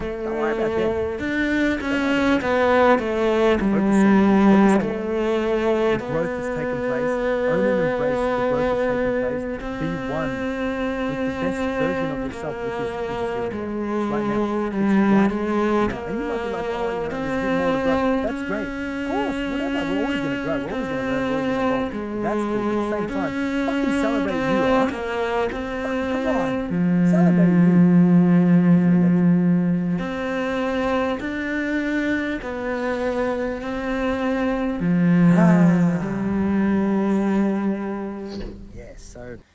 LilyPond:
\new Staff \with { instrumentName = "cello" } { \time 4/4 \tempo 4 = 50 a4 d'8 cis'8 b8 a8 g4 | a4 b2. | c'2~ c'16 ais4 gis8.~ | gis16 g8 gis8 ais4 c'4 cis'8.~ |
cis'4~ cis'16 c'4 gis4 cis'8.~ | cis'16 c'8 ais8 c'4 f4.~ f16~ | f4 c'4 d'4 b4 | c'4 f4 g2 | }